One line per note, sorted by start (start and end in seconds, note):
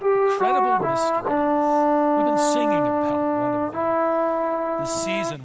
0.00 0.39 G4
0.39 0.80 F#4
0.82 1.23 E4
1.27 3.72 D4
3.72 5.35 E4